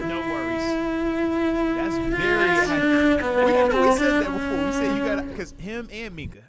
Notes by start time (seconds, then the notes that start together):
0.00 E4
2.12 F4
2.65 D4
3.20 B3
3.72 C4
3.97 D4
4.23 C#4